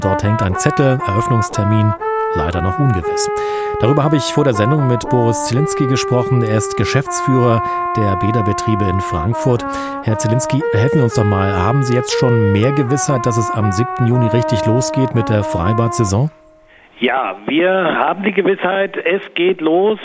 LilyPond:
\new Staff \with { instrumentName = "trombone" } { \time 4/4 \tempo 4 = 119 d'8 e'8 fis'4 f'4 e'4 | a'4 fis'4 gis'2 | e'4 f'8 e'8 d'4 g'4~ | g'2 f'2~ |
f'2~ f'8 dis'8 cis'4 | dis'4 ais'4 gis'2 | ais'4 gis'8 fis'8 f'4 fis'4 | dis'2 cis'8 dis'8 f'4 | }